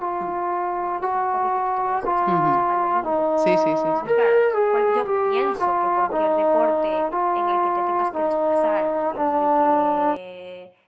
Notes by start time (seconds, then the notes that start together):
0.00 F4
1.01 F#4
2.05 F4
3.03 D#4
4.06 A#4
4.53 G#4
5.05 G4
5.59 F4
6.12 D#4
7.11 F4
8.13 D#4
9.16 D4